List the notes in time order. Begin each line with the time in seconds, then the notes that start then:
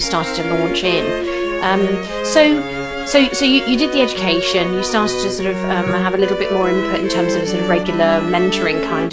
0.00 A#3 C#4 A#4 F5
0.19 C4 D#4
0.40 C#4 F4
0.81 A3 F#4 C5 D#5
1.03 F4
1.23 A#3 C#5
1.42 G#3
1.65 F#3 A#4 D#5
2.05 G#3 G#4 C5
2.49 C#3 C#5 F5
2.90 C#4
3.11 B3
3.30 A#3 F#4 F#5
3.54 F5
3.72 B3 D#5
3.95 B4
4.15 F#3 A#4 C#5
4.33 A#3 C#5
4.55 B3 D#5
4.79 B4
4.87 A#4
4.93 B2 B4
5.37 F#3 A#4 C#5
6.17 B3 B4 D5
6.40 A3
6.60 G#3 E4 E5
7.01 A3 A4 C5
7.24 G3
7.44 F#3 D4 D5
7.85 G3 B4 E5
8.27 A3 A4
8.49 G3
8.69 A3 C#4
8.88 G4